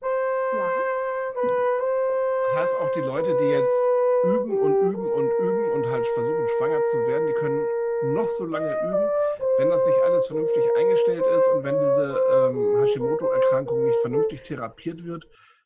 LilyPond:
\new Staff \with { instrumentName = "horn" } { \time 4/4 \tempo 4 = 134 c''2. b'4 | c''2. b'4~ | b'2 g'4 ais'4~ | ais'1~ |
ais'2. dis''4 | d''4 c''2 ais'4~ | ais'4 c''4 cis''4 c''4 | gis'4 ais'8 c''4 ais'4 a'8 | }